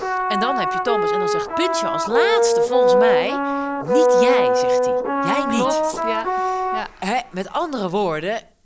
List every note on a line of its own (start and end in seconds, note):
0.00 0.86 F#4
0.86 1.45 G#4
1.49 2.09 E4
2.09 2.67 A#3
2.67 3.26 B3
3.26 3.85 C#4
3.85 5.04 B3
5.06 5.63 C#4
5.63 5.93 D#4
5.96 6.25 E4
6.25 6.84 F#4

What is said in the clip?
En dan heb je Thomas en dan zegt Puntje als laatste, volgens mij, niet jij, zegt hij. Jij niet. Klopt, ja. ja. Met andere woorden,